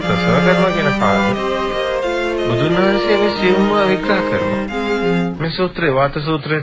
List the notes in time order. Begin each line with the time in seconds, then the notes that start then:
0.00 F3 G#4 D5 F5
0.67 G3 G4 G5
1.00 B4 F5
1.32 C4 C5 D#5
1.72 A#3
2.01 A3 F4 F5
2.37 D#5
2.68 A#3 A#4 D5
3.02 G#3
3.35 G3 D#4 D#5
3.70 D#3
4.02 G#3 C5
4.40 G3
4.67 G#3 C4 G#4 F5
5.02 F3